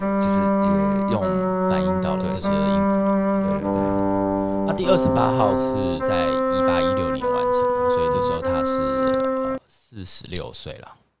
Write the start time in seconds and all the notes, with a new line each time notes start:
0.00 G3
1.19 F#3
2.43 G3
3.59 G2
4.81 C3
5.98 C4
7.20 B3
8.41 C4